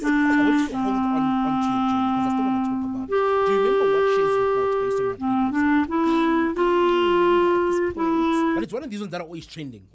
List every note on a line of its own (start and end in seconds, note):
0.00 0.69 D4
0.70 3.08 C4
3.08 5.15 G4
5.17 5.50 C4
5.50 5.85 D4
5.88 6.54 E4
6.54 7.92 F4
7.95 8.64 E4